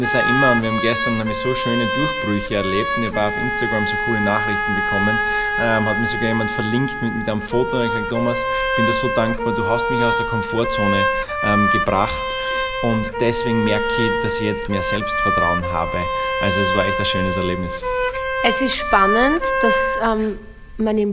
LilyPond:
\new Staff \with { instrumentName = "oboe" } { \time 4/4 \tempo 4 = 96 gis'4 cis''4 c''2 | cis''4 gis'2.~ | gis'1 | ais'4 c''2 ais'4~ |
ais'4 c''4 d''4 c''4~ | c''4 ais'2~ ais'8 c''8 | d''4 c''2.~ | c''8 b'8 c''4 d''4 c''4 | }